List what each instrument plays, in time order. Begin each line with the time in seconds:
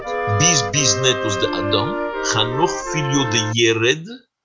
0.00 bassoon B3, clarinet G#4, oboe D5, flute F5
0.72 bassoon C4, clarinet G4, oboe C5, flute D#5
1.42 bassoon D4, clarinet F4, flute D5
1.77 oboe A#4
2.10 bassoon D#4, clarinet G4, flute C5
2.51 oboe A4
2.64 oboe G4
2.84 clarinet F4, bassoon F4, oboe A4
3.18 clarinet D#4